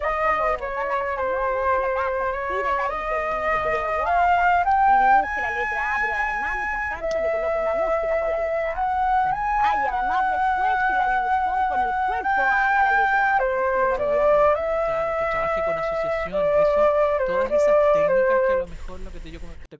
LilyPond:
\new Staff \with { instrumentName = "flute" } { \time 4/4 \tempo 4 = 103 dis''4 cis''4 c''2 | cis''4 dis''2 f''4 | g''4 gis''2. | e''2. fis''4 |
gis''4 fis''2.~ | fis''4 g''2 c''4 | d''4 e''2. | d''4. c''8 d''4 c''4 | }